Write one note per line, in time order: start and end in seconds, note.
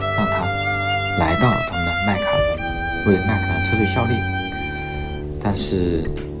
0.00 0.42 E5
0.42 1.27 F5
1.27 1.69 E5
1.72 2.14 F5
2.14 2.56 D5
2.57 5.23 G5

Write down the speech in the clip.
让他。”来到咱们的迈凯伦，为迈凯伦车队效力，但是，